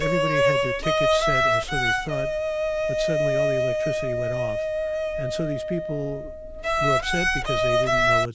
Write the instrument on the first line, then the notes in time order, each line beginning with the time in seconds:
violin
0.00 C#5
0.82 D#5
1.21 E5
1.68 F#5
2.08 D#5
6.63 E5
7.02 F#5
7.45 D#5
7.85 E5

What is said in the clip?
everybody had their tickets set, or so they thought. But suddenly, all the electricity went off, and so these people were upset because they didn't know what